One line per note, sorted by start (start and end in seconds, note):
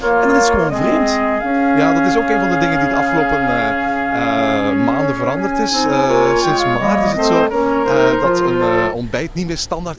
0.00 0.70 A#3
0.00 0.71 F4
0.00 0.69 C#5
0.69 1.41 G#3
0.69 1.41 C4
0.69 6.07 G#4
0.69 1.40 D#5
1.40 5.70 C#4
1.40 2.13 C#4
1.40 4.61 F5
2.13 4.63 C#3
4.65 5.72 C#4
4.65 5.35 C#5
5.35 6.42 G#5
5.71 6.07 C4
5.71 6.05 D#4
6.05 6.43 A#3
6.05 6.77 F4
6.05 7.15 C#5
6.42 6.79 G#3
6.42 6.58 G5
6.58 6.76 F5
6.78 7.15 G3
6.78 7.13 A#3
6.78 7.49 D#5
7.13 7.51 A3
7.13 7.49 C4
7.13 7.49 C5
7.49 8.22 A#3
7.49 7.85 C#4
7.49 8.56 A#4
7.49 7.84 C#5
7.84 8.21 D#4
7.84 8.91 C5
8.22 8.94 F3
8.22 8.94 F4
8.59 8.95 A4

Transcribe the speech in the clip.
En dat is gewoon vreemd. Ja, dat is ook een van de dingen die de afgelopen eh, eh, maanden veranderd is. Eh, sinds maart is het zo dat een ontbijt niet meer standaard